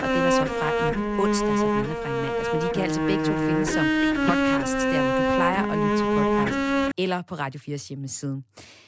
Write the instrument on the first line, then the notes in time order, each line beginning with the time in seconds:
cello
0.00 C4
0.46 A#3
0.94 G#3
1.84 A#3
2.74 D#3
3.70 D#4
4.15 C#4
4.61 C4
5.55 G#3
6.49 C#4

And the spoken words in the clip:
og den er så fra i onsdag, så den anden er fra i mandags. Men de kan altså begge to findes som podcast, der hvor du plejer at lytte til podcast, eller på Radio 4's hjemmeside.